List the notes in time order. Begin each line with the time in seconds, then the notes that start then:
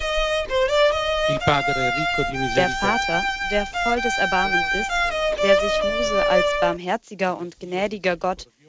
0.00 D#5
0.49 C5
0.68 D5
0.91 D#5
1.40 F5
2.33 G5
3.73 F5
3.96 G5
4.89 F5
5.10 D#5
5.37 D5
5.59 D#5
5.81 D5